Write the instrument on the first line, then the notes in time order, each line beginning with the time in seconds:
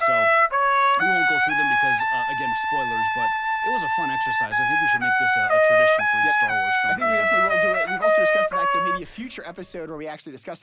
trumpet
0.00 E5
0.50 C#5
0.99 F#5
1.49 G#5
1.99 A5
4.50 G#5
5.00 F#5
5.49 D#5
5.98 G#5
6.48 F#5
7.00 E5
7.49 D#5
7.73 E5
7.86 F#5
8.00 D#5
8.51 C#5